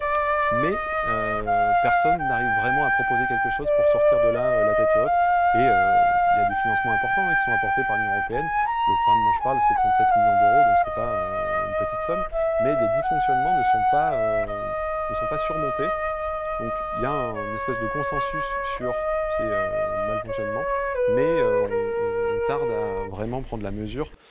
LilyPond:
\new Staff \with { instrumentName = "flute" } { \time 4/4 \tempo 4 = 83 d''4 dis''4 f''4 g''4~ | g''4 d''4 dis''4 f''4~ | f''4 g''2~ g''8 gis''8 | ais''4 gis''8 fis''8 f''4 dis''4~ |
dis''4 e''4 fis''4. e''8 | dis''1 | cis''2 dis''2 | cis''4 b'4 ais'2 | }